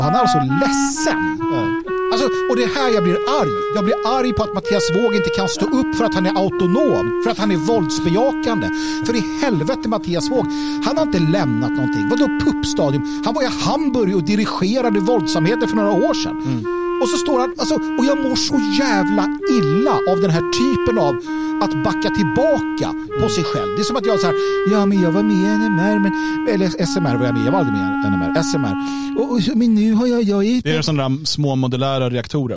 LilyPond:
\new Staff \with { instrumentName = "clarinet" } { \time 4/4 \tempo 4 = 65 b8 cis'8 dis'8 e'8 fis'4 gis'4~ | gis'4 ais'4 dis'4 f'4 | dis'2. d'4~ | d'1 |
dis'2 f'4 dis'4 | d'4 g'4 f'4 dis'4~ | dis'4 gis'4 g'4 dis'4~ | dis'4 cis'2. | }